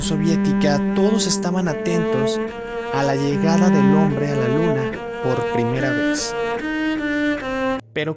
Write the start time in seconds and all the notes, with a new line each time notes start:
0.01 G3
1.66 A3
2.48 A#3
3.31 G3
4.11 A3
4.94 A#3
5.78 D4
6.18 A#3
6.59 D#4
6.98 D4
7.40 C4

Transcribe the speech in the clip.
Soviética, todos estaban atentos a la llegada del hombre a la luna por primera vez. Pero